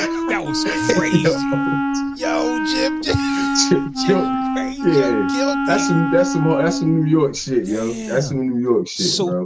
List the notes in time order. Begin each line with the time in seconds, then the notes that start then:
0.00 E4
0.42 D#4
1.28 C#4
2.19 D#4
3.04 C#4
3.91 C4
4.75 C#4